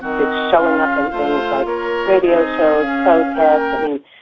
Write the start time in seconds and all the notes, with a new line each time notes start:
0.00 D#3 C4 F#4 D#5
0.54 C#3 C#4 F4 F5
1.09 A3 F4 C5
1.64 A#3 A#4 C#5
2.21 C4 D#4 G#4 D#5
2.77 C#4 F5
3.34 A#3 A#4 G5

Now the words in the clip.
It's showing up in things like radio shows, protests. I mean,